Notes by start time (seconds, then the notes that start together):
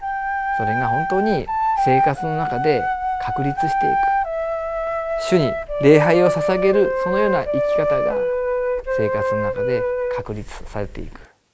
0.00 G5
1.46 A5
1.76 G5
2.15 F#5
3.55 G5
4.24 E5
5.68 D5
6.72 C5
7.44 D5
8.10 B4
8.86 C5
9.54 B4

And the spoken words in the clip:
それが本当に生活の中で確立していく。主に礼拝を捧げるそのような生き方が生活の中で確立されていく。